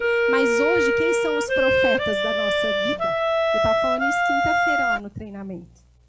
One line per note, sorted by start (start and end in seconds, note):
0.00 1.48 A#4
1.48 1.98 C5
1.98 2.98 D5
2.98 3.98 E5
3.99 4.99 F5